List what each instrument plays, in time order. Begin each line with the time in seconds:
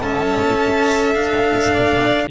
0.00 cello C#4, viola A4, violin E5 A5
1.14 cello D4, violin F5
1.73 violin D5